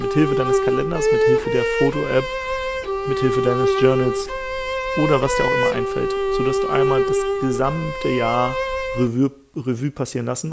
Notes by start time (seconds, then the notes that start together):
0.00 G4
0.94 A4
1.44 A#4
1.91 C5
2.84 G4
4.28 C5
5.25 B4
5.72 G4
7.64 C5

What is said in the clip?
Mit Hilfe deines Kalenders, mit Hilfe der Foto-App, mit Hilfe deines Journals oder was dir auch immer einfällt, sodass du einmal das gesamte Jahr Revue, Revue passieren lassen.